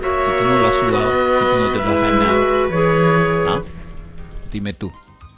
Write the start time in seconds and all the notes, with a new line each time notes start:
0.00 A#3 F#4 C#5 E5
0.90 B3 B4 D#5
1.76 G#3 E5
1.83 E4
2.25 F#4
2.69 E3 G#4 C#5